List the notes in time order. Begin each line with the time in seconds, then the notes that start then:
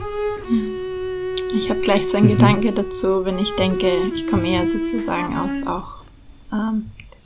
0.00 G#4
0.43 F#4
3.31 G#4
3.70 F#4
4.10 E4
5.15 D4
5.30 C#4